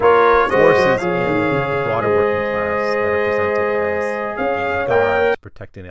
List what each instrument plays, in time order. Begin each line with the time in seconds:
0.00 tuba A#3, trombone F4, horn A#4, trumpet C#5
0.49 tuba G#3, trombone F#4, horn C5, trumpet D#5
0.76 tuba F#3
0.97 tuba F3, trombone G#4, horn C#5, trumpet F5
1.25 tuba D#3
1.50 tuba C#3
1.98 tuba G#3, horn C5, trumpet D#5
4.36 tuba C#4, horn C#5, trumpet F5
4.87 tuba A#3, trombone A#4, trumpet G5